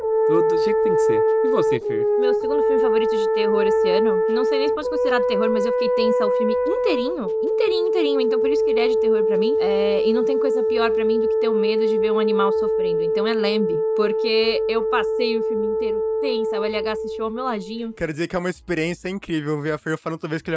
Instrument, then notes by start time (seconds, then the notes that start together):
horn
0.00 A4
1.82 G#4
2.40 A4
4.82 B4
7.23 A4